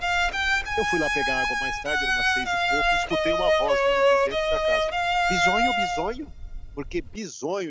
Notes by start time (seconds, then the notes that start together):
0.00 F5
0.32 G5
0.65 G#5
1.85 F#5
2.45 F5
3.09 D#5
3.68 C#5
4.31 D#5
4.91 F5